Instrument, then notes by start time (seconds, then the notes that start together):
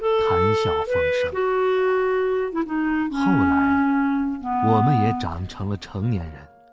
clarinet
0.00 A4
0.87 B4
1.32 F#4
2.52 E4
2.66 D#4
3.09 C#4
4.40 B3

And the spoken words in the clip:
谈笑风生。后来，我们也长成了成年人，